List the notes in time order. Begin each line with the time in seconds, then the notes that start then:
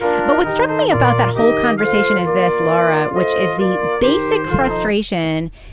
0.00 A#3 D4 F4 A#4
0.43 D#3 D#4 G4
0.67 A4 C5
0.89 A#2 F4 A#4 D5
1.34 D#3 G4 D#5
1.77 A3 F4 C5 F5
2.22 A#3 A#4 D5
3.11 A3 C5 D#5
3.58 A#3 A#4 D5
4.02 D#3 G4 C5
4.47 F3 F4 A4
4.68 D#4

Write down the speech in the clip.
but what struck me about that whole conversation is this laura which is the basic frustration